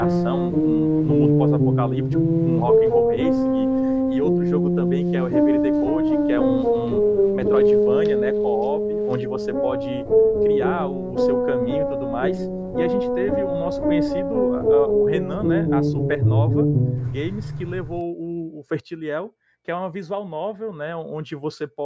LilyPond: \new Staff \with { instrumentName = "tuba" } { \time 4/4 \tempo 4 = 113 f4 dis4 d4 c4 | e4 a8 ais8 c'2 | f2 d'4 dis'8 d'8 | c'8 ais8 gis8 g8 gis2~ |
gis2 cis'4 a8 gis8 | fis4 b4 cis'4 fis4 | b4 cis'4 d'8 cis'8 b8 a8 | gis8 fis8 e8 d8 cis8 a,8 d8 b,8 | }